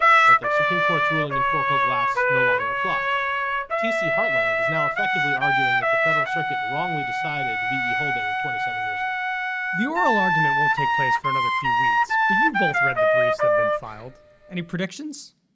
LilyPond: \new Staff \with { instrumentName = "trumpet" } { \time 4/4 \tempo 4 = 139 e''4 d''2 cis''4~ | cis''4 b'4 cis''2~ | cis''8 e''2. fis''8~ | fis''8 g''4 e''4 fis''4.~ |
fis''1~ | fis''2. a''4~ | a''4 ais''4 c'''4 ais''4 | a''4 g''8 f''8 dis''4 d''4 | }